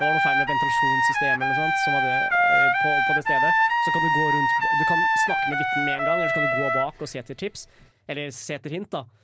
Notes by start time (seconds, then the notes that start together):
0.00 G5
0.47 A#5
1.14 G#5
1.40 G5
2.30 F5
2.74 G5
3.25 A5
3.69 A#5
4.60 A5
5.29 G5
5.51 F#5
5.98 E5